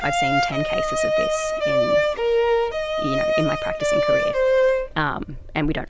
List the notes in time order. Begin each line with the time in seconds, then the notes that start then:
0.00 F5
0.52 D#5
1.60 D5
2.16 A#4
2.71 D#5
3.80 D5
4.33 C5